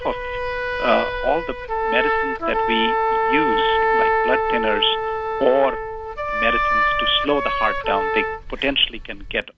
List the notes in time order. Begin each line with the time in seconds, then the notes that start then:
0.00 B4
1.68 A4
2.39 E4
2.52 A4
6.16 D5
7.27 C#5
7.84 A4